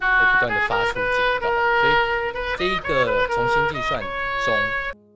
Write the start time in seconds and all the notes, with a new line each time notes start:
0.00 F#4
0.48 G#4
0.69 A#4
0.95 B4
1.40 A#4
2.34 B4
2.57 D#5
2.83 C#5
3.06 B4
3.28 A#4
3.73 D#5
4.00 C#5